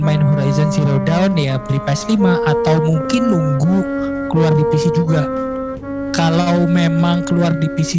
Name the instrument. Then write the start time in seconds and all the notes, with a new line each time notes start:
bassoon
0.00 G3
1.47 G#3
2.18 A#3
2.92 C4
3.61 C#4
4.33 A#3
5.05 C4
5.81 C#4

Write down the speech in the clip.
main Horizon Zero Dawn ya beli PS5 atau mungkin nunggu keluar di PC juga. Kalau memang keluar di PC